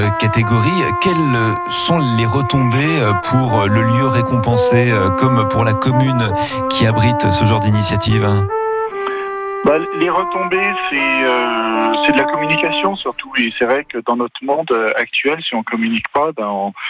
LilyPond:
\new Staff \with { instrumentName = "trombone" } { \time 4/4 \tempo 4 = 148 e'4 f'2.~ | f'2. g'8 f'8 | e'8 d'8 c'2 b4 | c'2~ c'8 d'8 e'8 d'8 |
c'4 d'2 e'4 | g'4 a'4 g'2~ | g'4 f'4 fis'4 e'4~ | e'4 d'2. | }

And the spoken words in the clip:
catégories, quelles sont les retombées pour le lieu récompensé, comme pour la commune qui abrite ce genre d'initiative bah, les retombées, c'est euh, c'est de la communication surtout. Et c'est vrai que dans notre monde euh, actuel, si on communique pas, ben